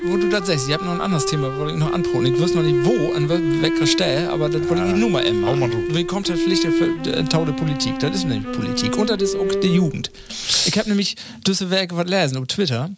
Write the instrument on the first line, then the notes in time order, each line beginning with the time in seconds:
viola
0.00 F4
0.38 G4
1.84 F4
3.29 E4
4.01 F4
6.25 E4
6.96 C4
8.43 B3
9.18 G3